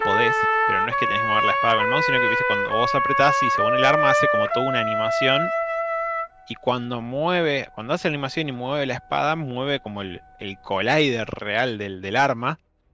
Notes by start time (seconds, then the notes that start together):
0.00 A4
0.90 C#5
1.78 B4
2.69 C#5
3.57 D5
4.49 E5
6.28 F#5